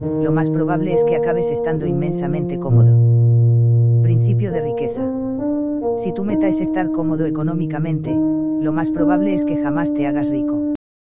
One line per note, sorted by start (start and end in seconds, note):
0.00 0.89 D#3
0.89 1.78 A#3
1.82 2.68 F3
2.68 4.47 A#2
4.50 4.95 A#3
4.95 5.38 C4
5.38 5.81 D4
5.81 6.26 A#3
6.28 7.14 D#4
7.14 8.04 D#3
8.06 8.95 D#4
8.96 10.75 D4